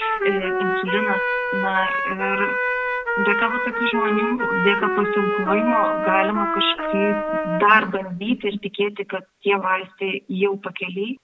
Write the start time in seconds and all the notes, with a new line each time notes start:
0.00 A4
0.20 G4
0.42 F#4
0.86 B4
1.73 C#5
2.19 B4
3.06 A#4
3.49 B4
3.72 A#4
3.92 G#4
4.38 A#4
4.81 F#4
5.02 G#4
5.46 D#4
6.34 E4
6.78 D#4